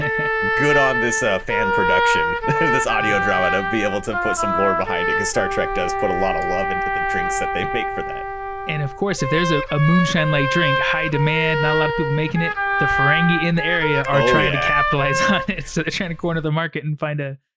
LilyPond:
\new Staff \with { instrumentName = "oboe" } { \time 4/4 \tempo 4 = 124 a'2. ais'4~ | ais'4 a'4 g'2~ | g'8 f'8 e'4 a'4 g'4~ | g'1~ |
g'2. c''4 | cis''4 c''2 ais'4~ | ais'4. gis'8 g'2 | gis'8 ais'8 c''4 d''4 c''4 | }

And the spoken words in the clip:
Good on this uh, fan production, this audio drama to be able to put some lore behind it, because Star Trek does put a lot of love into the drinks that they make for that. and of course, if there's a, a moonshine like drink, high demand, not a lot of people making it, the Ferengi in the area are Oh, trying yeah. to capitalize on it. So they're trying to corner the market and find a,